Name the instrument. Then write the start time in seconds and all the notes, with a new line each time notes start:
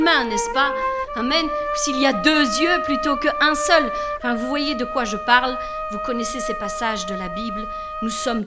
flute
0.00 A#4
0.53 C5
1.06 D5
2.11 D#5
3.13 D5
4.20 D#5